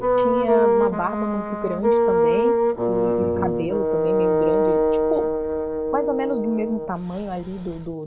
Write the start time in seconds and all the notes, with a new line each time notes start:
0.00 B3
0.46 A#3
0.90 G#3
1.82 A#3
2.76 A#2
3.68 D#3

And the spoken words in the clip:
Tinha uma barba muito grande também e, e Uhum. cabelo também meio grande, tipo, mais ou menos do mesmo tamanho ali do, do-